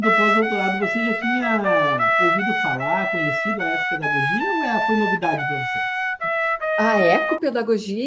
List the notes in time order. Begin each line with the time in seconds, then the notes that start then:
0.01 E5
0.42 F#5
0.81 E5
1.21 F#5
1.42 E5
1.63 D5
1.99 E5
2.39 F#5
2.79 E5
3.58 F#5
4.01 G#5
4.39 A5
5.21 G#5
5.37 F#5
6.20 E5
6.60 D#5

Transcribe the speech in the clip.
do pós-doutorado, você já tinha ouvido falar, conhecido a ecopedagogia ou é, foi novidade para você? A ecopedagogia